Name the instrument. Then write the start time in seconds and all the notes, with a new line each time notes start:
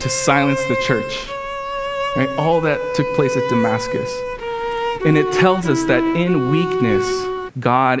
violin
0.00 C5
1.26 C#5
2.51 B4
4.39 A#4
5.00 F#4
5.63 E4
6.25 F#4